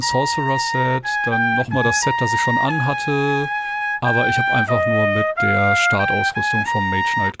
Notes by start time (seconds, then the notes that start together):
0.00 A#5
1.02 G#5
1.31 G5
1.70 G#5
2.01 A#5
2.68 G#5
4.03 G5
4.67 D#5
5.36 F5
5.98 G5
6.34 G#5
6.65 A#5